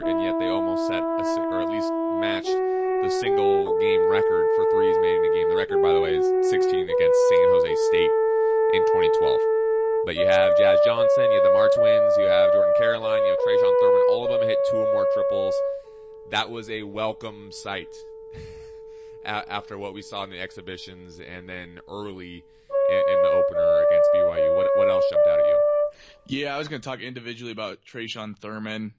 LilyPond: \new Staff \with { instrumentName = "horn" } { \time 4/4 \tempo 4 = 74 e'2. fis'4 | g'8 a'2~ a'8 g'8 fis'8~ | fis'8 b'4 a'2~ a'8~ | a'8 d''4 cis''4 d''4. |
cis''8 b'4 cis''2 a'8~ | a'1~ | a'1 | cis''4 d''4 cis''4 d''4 | }